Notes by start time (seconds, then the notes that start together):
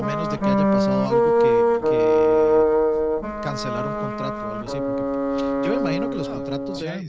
0.00 G#3
0.40 G3
1.08 A#3
1.81 D#3
3.21 G#3
4.65 C#3